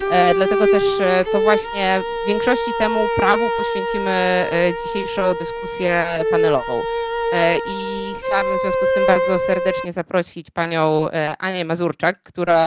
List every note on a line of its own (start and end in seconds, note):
0.00 1.22 G4
1.24 1.63 A4
1.63 6.15 A#4
6.17 6.58 A4
6.58 8.21 A#4
8.21 9.86 C5